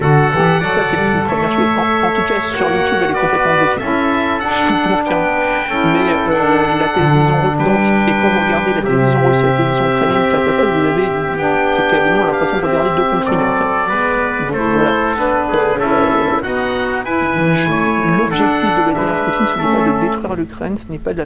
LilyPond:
<<
  \new Staff \with { instrumentName = "oboe" } { \time 4/4 \tempo 4 = 95 fis''2 e''2 | fis''4 d''4 e''4 fis''4 | g''2 fis''2 | g''2 e''2~ |
e''2 g''4. f''8 | e''4 d''2 c''4 | b'4 e''4 fis''4 gis''4~ | gis''4 fis''4 e''2 | }
  \new Staff \with { instrumentName = "trumpet" } { \time 4/4 a'4 d''4 cis''2~ | cis''4 b'4 a'2 | b'4 a'2. | b'2 g'2~ |
g'1~ | g'4 a'4 b'4 a'4~ | a'8 gis'8 a'4 fis'4 b'4 | cis''4 a'4 b'4 a'4 | }
  \new Staff \with { instrumentName = "saxophone" } { \time 4/4 fis'8 g'8 a'2. | fis'2 e'4 d'4~ | d'4 e'4 d'2~ | d'2 c'2~ |
c'2 d'2 | c'2 b4 e'4 | d'4 e'4 b4 e'4~ | e'4 d'2 cis'4 | }
  \new Staff \with { instrumentName = "double bass" } { \time 4/4 d8 e8 fis8 g8 a2 | ais4 b4 cis'4 d'4 | b4 cis'4 d'4 d4 | g2 c2 |
c'2 b2 | c'4 fis4 gis4 a4 | b4 cis'4 dis'4 e'8 e8 | a4 d'4 gis4 a4 | }
>>